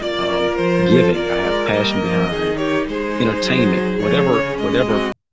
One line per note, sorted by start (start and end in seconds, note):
0.00 0.58 A#3
0.00 1.71 F4
0.00 0.30 D5
0.00 0.55 D5
0.30 0.87 A#4
0.55 1.15 F3
0.55 1.13 C5
0.90 1.15 A4
1.13 1.42 A#3
1.13 2.29 A#4
1.13 1.70 D5
1.42 1.71 G#3
1.72 2.01 G3
1.72 2.30 A#3
1.72 2.56 D#5
2.02 2.30 F3
2.29 2.87 D#3
2.29 4.00 D#4
2.29 2.58 G#4
2.56 2.87 G4
2.56 2.85 C#5
2.87 3.41 G#3
2.87 4.87 G#4
2.87 3.99 C5
3.41 3.98 F#3
3.99 4.29 F3
3.99 4.28 G#3
3.99 4.56 C#5
4.28 4.57 C#3
4.28 4.85 C#4
4.57 5.12 G#3
4.57 5.12 D#5
4.86 5.12 C4
4.86 5.12 F#4